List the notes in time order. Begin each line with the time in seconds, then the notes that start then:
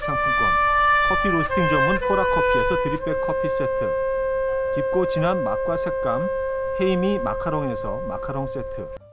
0.00 D5
1.49 C5
2.01 B4
2.99 C5